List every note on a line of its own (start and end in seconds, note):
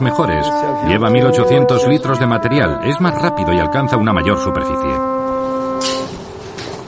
0.00 1.01 D4
1.01 2.02 B3
2.02 3.03 E4
3.04 4.05 D4
4.05 6.09 C4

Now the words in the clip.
mejores. Lleva 1.800 litros de material, es más rápido y alcanza una mayor superficie.